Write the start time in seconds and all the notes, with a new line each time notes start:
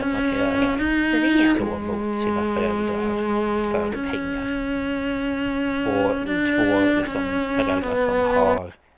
0.00 C#4
0.78 D#4
1.58 G#3
3.94 C#4
6.27 D4
7.06 C#4
7.81 B3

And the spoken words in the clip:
att man kan göra Extremt. så mot sina föräldrar för pengar. Och mm. två liksom föräldrar som har